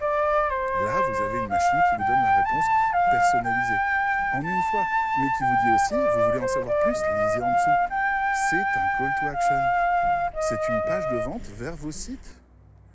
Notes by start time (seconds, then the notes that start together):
0.00 D5
0.49 C5
1.48 F5
1.98 G5
2.44 A5
2.92 F5
3.43 G5
4.42 A5
5.40 G5
5.90 D5
6.40 C5
6.67 D5
6.90 D#5
7.39 F5
7.89 G5
9.32 F5
10.33 D#5